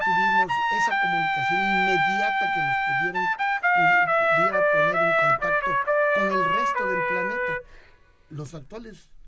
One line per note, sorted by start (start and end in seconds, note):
0.00 0.45 A5
0.48 0.90 A#5
0.90 3.14 G5
3.14 3.36 A5
3.38 3.60 G5
3.62 4.07 F5
4.07 4.51 E5
4.52 4.93 D5
4.93 5.38 E5
5.40 5.61 D5
5.61 5.84 C#5
5.86 6.30 D5
6.30 6.74 C#5
6.74 7.64 B4